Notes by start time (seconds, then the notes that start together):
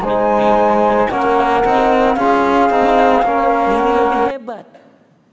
0.00 G#3 D#4 C5 G#5
1.09 A#3 C#4 A#4 F#5
1.63 C4 D#4
2.15 C#4 F4 G#4 F5
2.69 C4 D#4
3.22 A#3 C#4 A#4
3.75 F#5